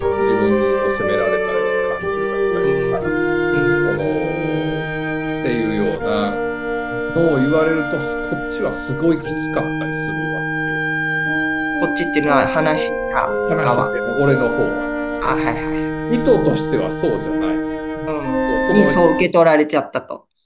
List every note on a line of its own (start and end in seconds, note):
0.00 0.99 G3
0.00 0.97 G4
0.00 0.49 A#4
0.00 3.00 D5
0.49 0.99 C5
0.97 2.00 F#3
0.97 1.97 A4
0.97 1.51 D5
1.51 2.01 C5
2.01 2.49 G3
2.01 3.01 G4
2.01 12.25 A#4
2.49 2.99 F3
3.01 3.49 D#3
3.01 3.99 F4
3.01 3.98 F5
3.49 3.99 D3
3.98 5.97 D#3
3.98 5.99 D#4
3.98 5.98 G5
5.97 9.22 A#3
5.97 9.23 D4
5.97 9.24 F5
9.23 11.25 D#3
9.23 14.23 D#4
9.23 13.24 G5
11.25 11.73 D#4
11.73 12.23 D4
12.25 12.73 C4
12.25 14.25 C5
12.73 13.23 A#3
13.25 14.24 G#3
13.25 15.24 F5
14.24 15.24 A#3
14.24 15.23 D4
14.24 18.25 A#4
15.23 17.25 D#3
15.23 19.23 D#4
15.23 18.22 G5
17.25 18.25 D#4
18.22 19.24 C4
18.22 19.24 C5
18.22 19.22 A5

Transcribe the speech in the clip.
自分を責められたように感じるだったりとか、うん。この、っていうようなのを言われると、こっちはすごいきつかったりするわけよ。こっちっていうのは話した話側。してる俺の方は。あ、はいはい意図としてはそうじゃない。はい。うん。そのにそう受け取られちゃったと。